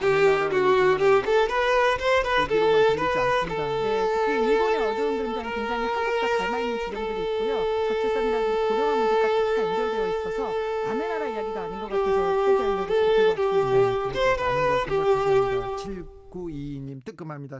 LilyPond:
\new Staff \with { instrumentName = "violin" } { \time 4/4 \tempo 4 = 121 g'4 fis'4 g'8 a'8 b'4 | c''8 b'8 a'4 b'4 a'4~ | a'2. ais'4~ | ais'2 a'2~ |
a'1~ | a'1 | g'2 a'4 g'4~ | g'8 c''8 b'4 g'2 | }